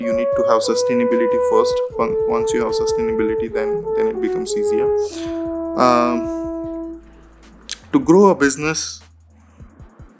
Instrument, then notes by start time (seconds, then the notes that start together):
horn
0.00 C#5
0.63 B4
1.92 A4
3.50 G#4
3.83 A4
4.14 F#4
4.46 G#4
5.10 E4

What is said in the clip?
You need to have sustainability first. Once you have sustainability, then then it becomes easier. Um, to grow a business,